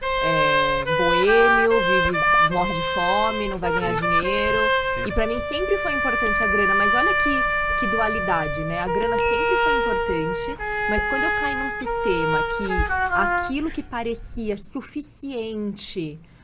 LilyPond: \new Staff \with { instrumentName = "oboe" } { \time 4/4 \tempo 4 = 142 c''2 b'4 g'4 | c''4 d''4 c''2~ | c''8 ais'8 a'8 d''8 c''2 | d''1~ |
d''1~ | d''4 ais'2.~ | ais'4 gis'2. | ais'2 gis'8 fis'8 f'4 | }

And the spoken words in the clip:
é boêmio, vive, morre de fome, não vai ganhar Sim. dinheiro. Sim. E pra mim sempre foi importante a grana, mas olha que, que dualidade, né? A grana sempre foi importante, mas quando eu caí num sistema que aquilo que parecia suficiente